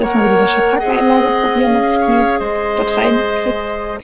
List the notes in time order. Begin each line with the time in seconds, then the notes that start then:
0.00 A#3 A#4 C#5 F#5
0.78 C4 G#4 D#5
1.60 C#4 F5
2.00 C#5
2.39 G#3 C5 D#5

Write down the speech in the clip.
erstmal mit dieser Schabrackeneinlage probieren, dass ich die dort reinkriege.